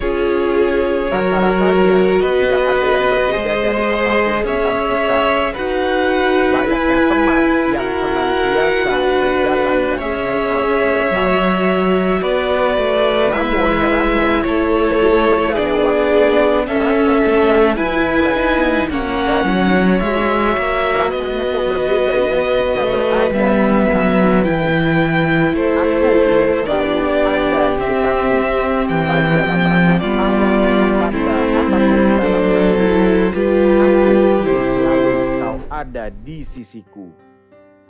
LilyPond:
<<
  \new Staff \with { instrumentName = "violin" } { \time 4/4 \tempo 4 = 54 cis''2 dis''2 | e''4 fis''4 gis''4 fis''4~ | fis''4 e''2 d''4 | e''4 cis''4 d''4 e''4 |
gis''4 fis''4 e''4 dis''4~ | dis''4 e''4 g''4 c''4 | d''4 e''4 g''4 d''4 | c''2 b'4 c''4 | }
  \new Staff \with { instrumentName = "violin" } { \time 4/4 gis'4 ais'4 b'4 c''4 | cis''4 b'2 ais'4 | b'4 cis''2 b'4~ | b'4 a'4 gis'4 a'4 |
b'4 cis''2 b'4~ | b'2. a'4 | g'2. f'4 | e'4 a'4 g'2 | }
  \new Staff \with { instrumentName = "viola" } { \time 4/4 f'4 fis'2 gis'4~ | gis'4 fis'4 e'4 fis'4~ | fis'4 gis'4 fis'2 | e'2 d'4 cis'4 |
e'8 dis'8 cis'4 fis'2~ | fis'4 b4 e'2 | d'4 c'2 b4 | c'4 d'8 e'8 f'4 e'4 | }
  \new Staff \with { instrumentName = "cello" } { \time 4/4 cis'4 fis4 b4 gis4 | cis'4 dis'4 e'2 | d'4 cis'4 fis4 b8 a8 | gis4 a4 b4 cis'8 a8 |
e'4 ais8 fis8 gis8 ais8 b4~ | b8 a8 g8 fis8 e4 a4 | b4 c'4 e8 f8 g4 | a8 g8 fis4 g4 c4 | }
>>